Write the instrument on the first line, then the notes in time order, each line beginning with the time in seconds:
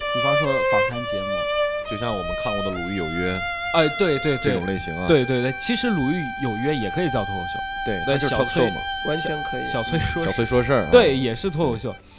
violin
0.00 D5
0.44 C5
0.91 D5
1.85 D#5
2.74 F5
4.60 G5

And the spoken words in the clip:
比方说访谈节目，就像我们看过的《鲁豫有约》哎，对对这种类型啊，对对对，其实《鲁豫有约》也可以叫脱口秀，对，那就是小 talk 崔嘛，完全可以。小崔说小崔说事儿啊，对，也是脱口秀。